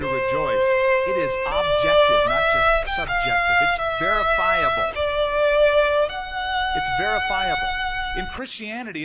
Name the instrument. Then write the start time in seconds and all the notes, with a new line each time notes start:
violin
0.01 C5
1.51 D5
2.27 E5
2.86 G5
3.08 F5
3.78 E5
4.95 D5
6.08 F#5